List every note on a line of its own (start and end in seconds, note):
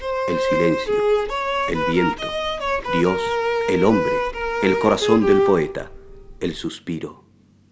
0.00 0.86 C5
0.86 1.29 G#4
1.29 1.72 C#5
1.73 1.94 B4
1.94 2.16 A#4
2.18 2.59 D#5
2.59 2.81 C#5
2.84 3.03 B4
3.03 3.89 A#4
3.89 4.32 B4
4.33 4.98 A#4
4.99 5.21 G#4
5.21 5.64 G4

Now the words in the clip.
el silencio, el viento, Dios, el hombre, el corazón del poeta, el suspiro